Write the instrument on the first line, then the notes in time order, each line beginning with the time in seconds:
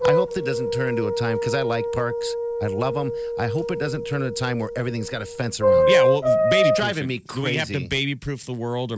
horn
0.00 B4
0.27 A#4
5.59 C5
6.22 D#5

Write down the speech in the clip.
I hope that doesn't turn into a time because I like parks. I love them. I hope it doesn't turn into a time where everything's got a fence around it. Yeah, well, baby It's driving me Do we have to baby proof the world or